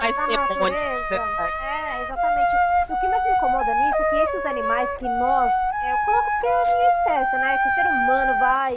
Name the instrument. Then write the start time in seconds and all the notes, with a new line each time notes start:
flute
0.00 C#5
0.70 D#5
2.15 F5
2.87 F#5
3.58 G#5
3.92 D#5
4.26 C#5
5.02 F#5
5.71 G#5
6.43 F5
7.15 G5